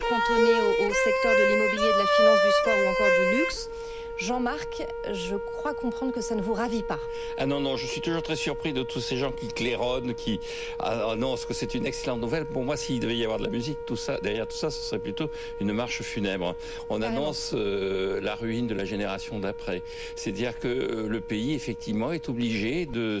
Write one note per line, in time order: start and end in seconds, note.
0.01 0.89 A#4
0.89 1.76 C5
1.76 2.64 D5
2.64 3.53 C5
3.55 22.94 A#4